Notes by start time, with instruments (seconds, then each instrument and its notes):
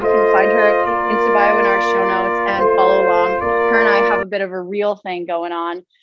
0.00 tuba A3, trombone F4, horn C5, trumpet D#5
0.84 tuba A#3, horn A#4, trumpet D5
2.56 tuba A3, horn C5, trumpet C5
3.40 tuba A#3, horn A#4, trumpet D5